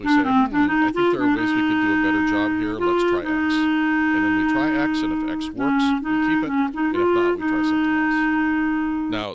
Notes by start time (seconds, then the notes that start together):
0.03 D4
0.23 C4
0.51 D4
0.67 D#4
0.93 F4
1.16 D4
1.36 D#4
2.78 F4
3.21 D#4
5.55 C#4
6.01 D#4
6.45 C#4
6.73 D#4
6.92 F4
7.37 D#4